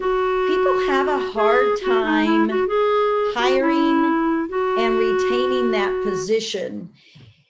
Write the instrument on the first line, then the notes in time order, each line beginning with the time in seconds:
clarinet
0.00 F#4
1.34 G#4
1.81 F#4
2.03 D#4
2.24 E4
2.48 F#4
2.67 G#4
3.38 F#4
3.59 E4
4.48 F#4